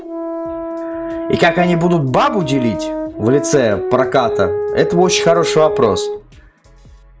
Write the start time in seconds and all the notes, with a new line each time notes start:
0.00 E4
2.08 D#4
3.12 E4
3.65 F#4
4.12 G#4